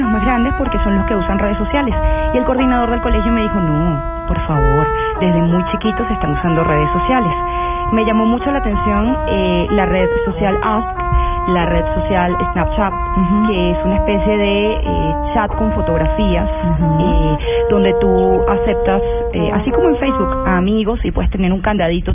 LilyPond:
\new Staff \with { instrumentName = "trombone" } { \time 4/4 \tempo 4 = 93 fis'4 e'2 dis'4 | e'2. a'4 | dis'8 e'8 fis'4 f'2~ | f'4 fis'8 f'8 dis'4 gis'8 ais'8 |
e16 gis'16 fis'8 f'4 dis'4 f'8 dis'8 | f'4 dis'2 d'4 | dis'2 d'4 ais4~ | ais2 gis8 ais8 c'4 | }